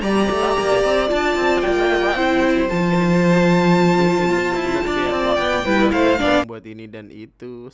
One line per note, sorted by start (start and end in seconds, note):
0.00 0.28 G3
0.00 1.07 G4
0.00 2.16 D5
0.00 1.07 A#5
0.30 0.57 A3
0.58 0.84 A#3
0.84 1.10 C4
1.07 1.35 D4
1.07 2.15 F4
1.07 1.61 A5
1.35 1.62 C4
1.61 2.14 A#3
1.61 2.68 G5
2.14 2.68 C4
2.14 2.68 E4
2.14 4.84 C5
2.68 4.31 F3
2.68 5.63 F4
2.68 5.34 A5
4.31 4.54 F4
4.54 4.81 E4
4.86 5.10 D4
4.86 5.64 D5
5.10 5.36 C4
5.34 5.64 B3
5.34 5.87 G5
5.64 5.91 G3
5.64 6.18 E4
5.64 5.91 B4
5.91 6.19 A3
5.91 6.19 C5
5.91 6.44 F5
6.18 6.44 B3
6.18 6.44 D4
6.18 6.44 D5